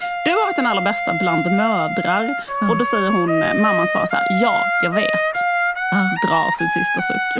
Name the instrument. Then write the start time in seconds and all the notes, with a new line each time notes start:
trumpet
0.00 F5
2.47 C#5
3.27 D#5
4.09 F5
4.91 D#5
5.33 F5
5.75 F#5
6.16 A#5
6.58 G#5
6.99 F#5